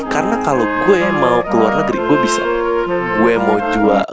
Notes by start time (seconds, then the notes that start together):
0.00 G#2 C4 D#4 G#4
0.49 G#3 D#4 G#4 C5
0.97 G3 F4 D5
1.21 F3
1.43 G3 A#3 A#4 D#5
1.91 A3 F4 C5
2.37 A#3 C#5
2.63 A#4
2.85 F3 A4 C5
3.33 G3 A#4 F5
3.57 A3 D#4 C5
3.78 G3 C#4 A#4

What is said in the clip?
Karena kalau gue mau keluar negeri gue bisa. Gue mau jual